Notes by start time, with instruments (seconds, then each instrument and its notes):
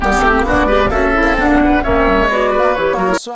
0.00 bassoon G3, clarinet B3, oboe G4, flute G4
0.19 bassoon A3, clarinet C4
0.43 bassoon B3, clarinet D4, oboe F#4, flute D5
0.66 clarinet G4, oboe B4
0.90 bassoon C#4, clarinet F#4, oboe A4, flute E5
1.13 clarinet E4
1.36 clarinet D4, bassoon D4, flute F#5
1.64 oboe B4
1.81 bassoon A#3, clarinet C#4, oboe C#5, flute E5
2.28 bassoon B3, clarinet F#4, flute D5
2.50 oboe B4
2.74 bassoon E3, clarinet G4, flute C#5
2.96 bassoon F#3, clarinet F#4, oboe A#4
3.08 clarinet E4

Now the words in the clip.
te saco de mi mente. Me la paso